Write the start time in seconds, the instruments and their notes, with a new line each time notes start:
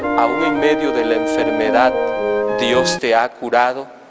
0.00 tuba D4, trombone F4, horn A#4, trumpet F5
0.54 trombone D#4, tuba D#4, trumpet G5
1.39 tuba D4
1.63 tuba C4, horn C5
1.90 tuba A#3
2.16 tuba G#3
2.46 trumpet G#5
2.73 tuba F3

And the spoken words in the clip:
aún en medio de la enfermedad Dios te ha curado,